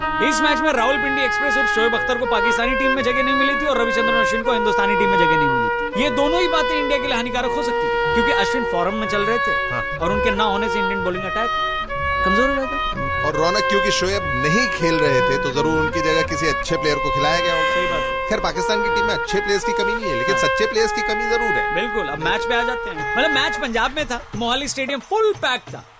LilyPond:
\new Staff \with { instrumentName = "oboe" } { \time 4/4 \tempo 4 = 81 dis'4 gis'2 ais'8 c''8 | cis''4 c''4 ais'2 | b'2 ais'2 | cis''4. b'8 ais'4 dis''4 |
cis''4 dis''8 cis''8 c''4 cis''4 | b'4 ais'8 c''8 cis''8 c''4.~ | c''4 ais'4 gis'8 ais'8 c''4 | gis'2 ais'4 gis'4 | }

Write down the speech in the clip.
इस मैच में राहुल पिंडी एक्सप्रेस और शोएब अख्तर को पाकिस्तानी टीम में जगह नहीं मिली थी और रविचंद्रन अश्विन को हिंदुस्तानी टीम में जगह नहीं मिली थी ये दोनों ही बातें इंडिया के लिए हानिकारक हो सकती थी क्योंकि अश्विन फॉरम में चल रहे थे हाँ। और उनके ना होने से इंडियन बॉलिंग अटैक कमज़ोर हो जाता? और रौनक क्योंकि शोएब नहीं खेल रहे थे तो ज़रूर उनकी जगह किसी अच्छे प्लेयर को खिलाया गया होगा। सही बात खैर पाकिस्तान की टीम में अच्छे प्लेयर्स की कमी नहीं है लेकिन सच्चे प्लेयर्स की कमी ज़रूर है। बिल्कुल अब मैच पे आ जाते हैं। मतलब मैच पंजाब में था मोहाली स्टेडियम फुल पैक था।